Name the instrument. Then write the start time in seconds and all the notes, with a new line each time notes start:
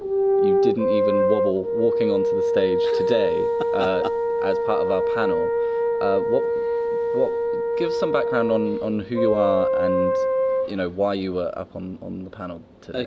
horn
0.00 G4
0.77 C5
1.55 A#4
9.13 C5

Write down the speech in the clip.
you didn't even wobble walking onto the stage today uh, as part of our panel. Uh, what, what? Give some background on, on who you are and you know why you were up on, on the panel today.